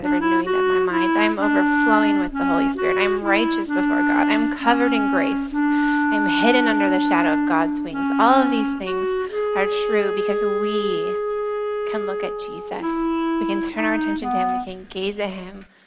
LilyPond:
\new Staff \with { instrumentName = "clarinet" } { \time 4/4 \tempo 4 = 131 d'8 e'8 fis'4 e'4 d'4~ | d'4 cis'4 fis'4 e'4 | d'2 cis'2 | d'1~ |
d'4~ d'16 cis'2 fis'8.~ | fis'16 gis'2.~ gis'8.~ | gis'1 | e'2 dis'4 b4 | }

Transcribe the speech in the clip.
the renewing of my mind. I am overflowing with the Holy Spirit. I am righteous before God. I am covered in grace. I am hidden under the shadow of God's wings. All of these things are true because we can look at Jesus. We can turn our attention to him. We can gaze at him.